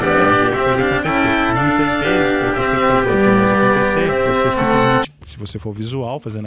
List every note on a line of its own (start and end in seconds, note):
0.00 0.50 B3
0.00 0.52 D4
0.00 1.03 G4
0.00 0.50 D5
0.53 0.79 C4
0.53 1.06 C4
0.53 0.77 E5
0.77 1.05 D4
0.77 1.02 F5
1.03 1.55 C#4
1.03 1.56 E4
1.03 2.04 A4
1.03 1.53 G5
1.55 2.03 D4
1.55 2.56 D4
1.55 2.54 F5
2.03 2.54 B3
2.03 4.56 G4
2.54 3.04 C4
2.54 3.06 C4
2.54 3.04 E5
3.04 4.08 G3
3.04 4.05 B3
3.04 4.07 D5
4.07 5.05 C4
4.07 4.55 C4
4.07 4.57 E5
4.55 5.05 A3
4.55 5.05 A4
4.55 5.05 F#5